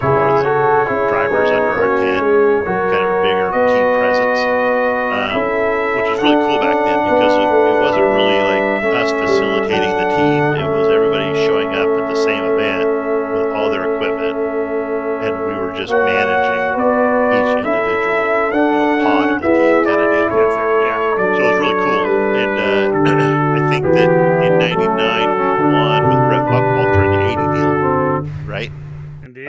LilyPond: <<
  \new Staff \with { instrumentName = "trumpet" } { \time 4/4 \tempo 4 = 68 cis''1 | dis''2 e''4 fis''4~ | fis''4 e''2 fis''4 | e''1~ |
e''2 fis''4 d''4 | e''4 fis''4 e''8 d''8 cis''4 | d''8 cis''8 b'4 a'4 g'4 | a'2 b'4 a'4 | }
  \new Staff \with { instrumentName = "horn" } { \time 4/4 gis'8 a'8 gis'4 fis'8 gis'8 ais'4 | b'2 a'2 | b'2 a'2~ | a'1~ |
a'2 cis''4 b'4 | a'2 gis'4 a'4~ | a'4. g'4 fis'4 e'16 d'16 | cis'8 fis'4. g'4 fis'4 | }
  \new Staff \with { instrumentName = "trombone" } { \time 4/4 e'8 fis'8 e'8 dis'8 cis'4 fis'4~ | fis'2 e'4 d'4~ | d'2 cis'4 d'4 | cis'1~ |
cis'2 fis'2 | e'4 d'8 cis'8 b8 e'4. | d'2. b4 | a8 d'16 cis'16 d'2~ d'8 c'8 | }
  \new Staff \with { instrumentName = "tuba" } { \time 4/4 cis4 cis'8 b8 ais8 gis8 fis4 | b2 cis'4 d'8 cis'8 | b8 a8 g4 a8 g8 fis8 d8 | a1~ |
a2 ais4 b4 | cis'4 d'4 e'4 a4 | fis4 g4 d4 e4 | fis4 d8 c8 b,8 g,8 d4 | }
>>